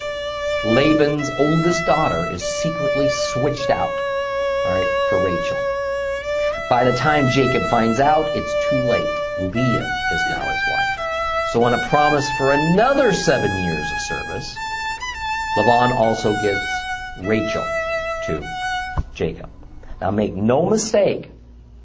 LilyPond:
\new Staff \with { instrumentName = "violin" } { \time 4/4 \tempo 4 = 101 d''2 e''2 | d''2 cis''2~ | cis''2~ cis''8 d''8 e''4~ | e''4. d''2~ d''8 |
e''8 fis''4 g''4 e''4 fis''8 | g''8 a''4 gis''2~ gis''8~ | gis''8 a''8. b''16 a''4. fis''4~ | fis''4 e''2 fis''4 | }